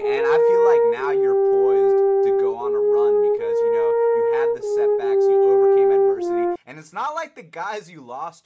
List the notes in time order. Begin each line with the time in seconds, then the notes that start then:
0.00 G#4
0.17 A#4
0.97 G4
2.60 G#4
3.38 A#4
4.59 G#4
4.99 G4
6.16 F4